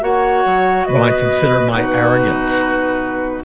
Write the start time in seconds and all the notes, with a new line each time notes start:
0.00 A#3 F#4 C#5 F#5
0.44 F#3
0.84 B3 B4 D#5
1.71 B2 D#4 F#4 B4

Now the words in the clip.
when I consider my arrogance,